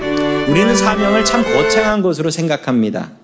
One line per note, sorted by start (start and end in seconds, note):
0.00 0.47 D3
0.00 0.49 D4
0.00 0.48 F#4
0.00 0.96 D5
0.47 0.95 G3
0.47 1.45 G4
0.47 0.96 B4
0.96 1.20 C4
0.96 1.92 C5
0.96 1.43 E5
1.24 1.46 B3
1.43 1.92 A3
1.43 1.92 A4
1.43 1.91 F#5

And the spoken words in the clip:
우리는 사명을 참 거창한 것으로 생각합니다.